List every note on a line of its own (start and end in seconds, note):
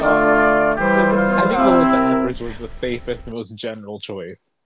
0.00 0.76 D3
0.00 0.78 A3
0.00 0.75 F4
0.00 0.76 D5
0.75 1.53 E3
0.75 1.54 G3
0.75 1.13 G4
0.75 1.93 C5
1.15 1.53 F4
1.54 2.30 C3
1.54 2.31 C4
1.54 2.32 E4
1.93 2.31 A#4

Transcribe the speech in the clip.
Um, so this was I think uh, Melissa Etheridge was the safest and most general choice.